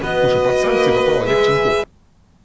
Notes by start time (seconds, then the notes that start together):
0.00 B3 F#4 B4 D#5
0.63 A#3
1.24 G#3 G#4 E5